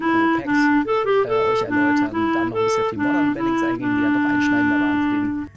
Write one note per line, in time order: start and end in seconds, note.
0.00 0.42 E4
0.44 0.85 D4
0.85 1.05 A4
1.05 1.26 G4
1.26 1.67 A4
1.67 2.09 D4
2.10 2.51 E4
2.51 2.93 A4
2.95 3.35 D4
3.35 3.77 E4
3.79 5.47 D4